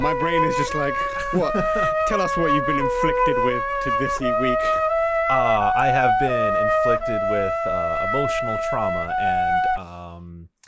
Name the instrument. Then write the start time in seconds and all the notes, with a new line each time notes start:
flute
0.00 B4
0.67 C#5
1.40 D#5
2.10 C#5
2.79 B4
3.49 C#5
4.21 D#5
4.88 E5
5.58 F#5
6.28 D#5
7.00 E5
9.08 F#5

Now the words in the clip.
My brain is just like, what? Tell us what you've been inflicted with to this week. Uh, I have been inflicted with uh, emotional trauma and um,